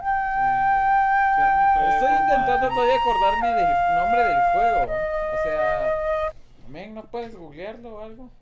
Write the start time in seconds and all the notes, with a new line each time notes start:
0.00 G5
2.69 A#5
3.41 F5
4.86 D#5